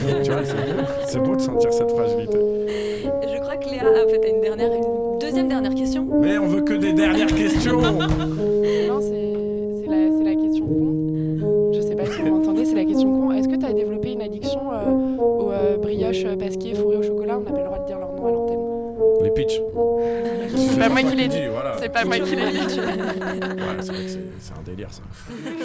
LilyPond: \new Staff \with { instrumentName = "tuba" } { \time 4/4 \tempo 4 = 79 cis4 cis'8 c'8 ais4 gis4 | cis'4 a4 ais4 c'4 | d'4 dis'4 dis4 gis4~ | gis4 dis'4 dis4 gis4 |
dis'4 c'4 gis4 cis'8 c'8 | ais8 gis8 fis4 gis4 cis'4 | ais4 a4 ais4 c'4 | cis'4 fis2. | }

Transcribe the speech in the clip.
tu vois, c'est beau. C'est beau de sentir cette fragilité. Je crois que Léa en fait, a une, dernière, une deuxième dernière question. Mais on veut que des dernières questions Non, c'est c'est la, c'est la question con. Je sais pas si vous m'entendez, c'est la question con. Est-ce que tu as développé une addiction euh, aux euh, brioches euh, pasquier fourrées au chocolat On n'a pas le droit de dire leur nom à l'antenne. Les pitchs. C'est pas moi qui l'ai dit. voilà. C'est pas moi qui l'ai dit. Ouais, c'est vrai que c'est- un délire, ça.